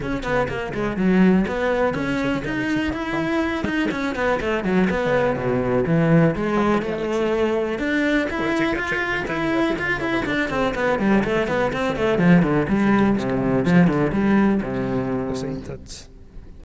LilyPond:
\new Staff \with { instrumentName = "cello" } { \time 4/4 \tempo 4 = 123 cis'8 b8 ais8 gis8 fis4 b4 | cis'4 dis'4 e'4. dis'8 | cis'8 b8 a8 fis8 b4 b,4 | e4 gis4 a2 |
d'4 e'4 f'4 e'4 | f'8 e'8 d'8 c'8 b8 g8 a8 b8 | c'8 a8 f8 d8 g4 c4 | f8 d8 g4 c2 | }